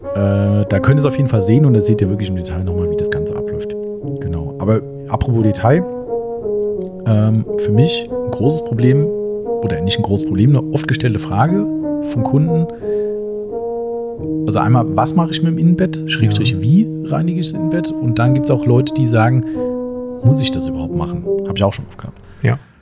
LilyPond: \new Staff \with { instrumentName = "tuba" } { \time 4/4 \tempo 4 = 89 cis'4 c'4 ais8 gis8 fis4 | gis2 cis2 | cis'8 b8 ais8 gis8 fis4 gis8 ais8 | b8 ais8 gis4 ais4 dis4~ |
dis4 dis'8 d'8 c'8 ais8 gis4 | ais4 dis2.~ | dis2 dis'4 d'4 | dis'4 b4 c'4 f8 g8 | }